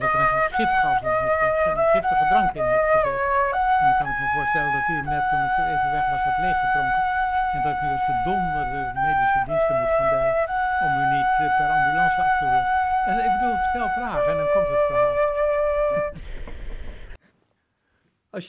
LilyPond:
\new Staff \with { instrumentName = "flute" } { \time 4/4 \tempo 4 = 119 dis''4 fis''4 dis''4. e''8 | fis''4 dis''4 cis''4 fis''4 | gis''2 fis''2~ | fis''1~ |
fis''4.~ fis''16 g''4 e''4~ e''16~ | e''8. fis''2.~ fis''16~ | fis''1 | d''1 | }